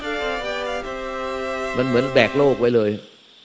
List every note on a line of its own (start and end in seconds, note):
0.00 0.20 D4
0.00 0.41 A4
0.00 0.82 D5
0.00 0.43 F5
0.20 0.39 C4
0.39 0.80 B3
0.39 2.67 G4
0.39 0.64 G5
0.65 0.83 F5
0.83 2.67 C4
0.83 2.67 C5
0.83 2.67 E5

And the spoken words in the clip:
มันเหมือนแบกโลกไว้เลย